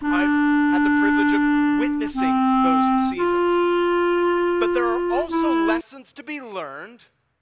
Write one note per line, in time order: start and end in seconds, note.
0.01 2.11 D4
2.13 3.15 C4
3.15 5.25 F4
5.28 5.80 E4